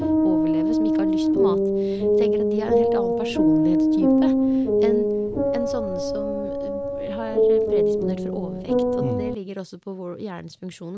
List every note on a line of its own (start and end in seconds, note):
0.00 1.33 D#4
1.35 1.99 G3
1.99 2.66 G#3
2.67 3.34 A#3
3.35 4.01 D#4
4.01 4.65 C4
4.65 5.32 G#3
5.35 7.34 C#4
7.34 7.66 A3
7.66 7.99 G#3
8.00 8.67 F#3
8.68 9.35 B3